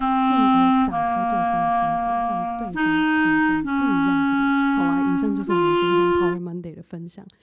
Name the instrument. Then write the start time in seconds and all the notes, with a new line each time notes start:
clarinet
0.00 C4
0.90 A#3
2.74 D#4
3.63 C#4
5.46 F4